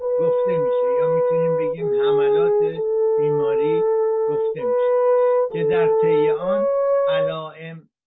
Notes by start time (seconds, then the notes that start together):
0.00 B4
1.77 G#4
2.74 A4
4.57 B4
5.50 A4
6.39 C#5